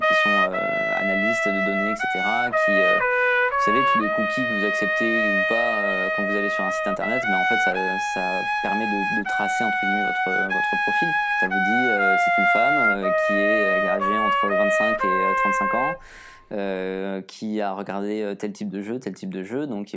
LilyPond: \new Staff \with { instrumentName = "trumpet" } { \time 4/4 \tempo 4 = 120 dis''4 e''2. | fis''4 dis''4 b'4 cis''4 | dis''1~ | dis''2 e''8 fis''4 gis''8~ |
gis''2~ gis''8 fis''4.~ | fis''4 gis''2 fis''4 | f''2 dis''2 | cis''4 dis''4 c''2 | }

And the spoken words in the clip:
qui sont euh, analystes de données, etc. Qui euh, vous savez, tous les cookies que vous acceptez ou pas quand vous allez sur un site internet, mais en fait, ça, ça permet de, de, tracer entre guillemets votre votre profil. Ça vous dit, c'est une femme qui est âgée entre 25 et 35 ans, euh, qui a regardé euh, tel type de jeu, tel type de jeu, donc qui